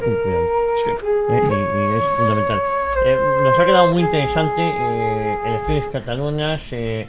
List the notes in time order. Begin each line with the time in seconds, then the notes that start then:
0.00 A#4
1.01 G#4
1.49 C#5
2.95 C5
3.97 G#4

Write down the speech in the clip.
cultural sí. eh, y, y es fundamental. Eh, nos ha quedado muy interesante eh, elecciones catalanas, eh,